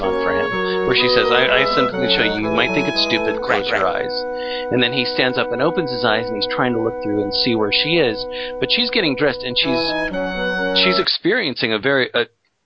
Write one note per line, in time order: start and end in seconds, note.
0.00 0.48 A#3
0.00 0.49 C#4
0.00 0.27 F#4
0.00 0.98 C#5
0.29 0.51 G#4
0.50 0.95 F#3
0.50 1.46 F#4
0.50 0.96 A#4
0.95 1.19 B3
0.95 1.90 B4
0.95 1.46 D#5
1.22 1.45 A#3
1.45 1.91 G#3
1.45 1.69 G#4
1.45 1.92 E5
1.69 1.93 B3
1.90 2.39 F#3
1.90 2.16 C#4
1.90 2.38 A4
1.90 2.40 F#5
2.16 2.40 D#4
2.40 2.64 E3
2.40 3.39 E4
2.40 2.66 G#4
2.40 3.37 G#5
2.66 2.91 F#3
2.66 2.90 A4
2.92 3.14 G#3
2.92 10.56 B4
3.14 3.38 A3
3.37 9.61 B3
3.37 9.63 D#4
3.37 9.61 F#5
9.61 10.09 E3
9.61 9.86 E4
9.61 10.10 G#5
9.86 10.10 D#4
10.09 11.04 F#3
10.09 10.34 C#4
10.09 10.82 F#5
10.34 10.56 B3
10.56 11.04 C#4
10.56 11.04 A#4
10.82 11.04 E5